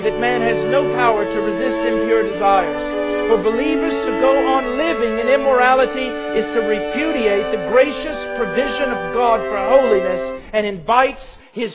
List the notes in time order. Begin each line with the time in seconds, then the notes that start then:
0.00 D3 F#4 A4 D5
1.15 A3 E4 C#5
2.29 B3 D4 D5
2.90 G#4
3.44 C#4 A4 E5
4.03 E4
4.60 A3 A4 C#5
5.76 D4 D5 F#5
6.94 C4
8.07 B3 G4 G5
9.21 C4 C5 E5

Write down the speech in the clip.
that man has no power to resist impure desires. For believers to go on living in immorality is to repudiate the gracious provision of God for holiness and invites His